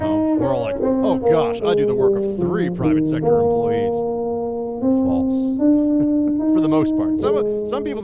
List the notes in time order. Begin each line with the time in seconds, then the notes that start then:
0.00 D#4
0.39 C#4
0.82 C4
1.21 A#3
1.60 G#3
1.97 G3
2.37 F3
2.80 D#3
3.22 A#3
4.81 C4
5.59 D4
6.39 D#4
7.21 G#3